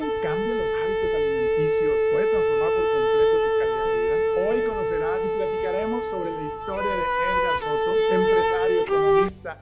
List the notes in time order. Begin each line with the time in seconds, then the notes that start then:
0.00 A4
6.76 B4
7.60 A4
8.87 G4